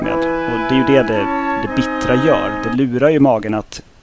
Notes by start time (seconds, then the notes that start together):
0.00 E3 E4 B4 G#5
0.55 E4
1.11 C#4 C#5 A5
1.64 C4 D#4 D#5 G#5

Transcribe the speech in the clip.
med. Och det är ju det, det det bittra gör. Det lurar ju magen att